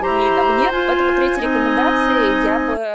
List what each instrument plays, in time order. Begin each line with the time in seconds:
0.00 bassoon E4, clarinet G4, oboe C5, flute A#5
0.71 bassoon F4, clarinet F4, flute G#5
1.38 bassoon C4, clarinet D#4, oboe D#5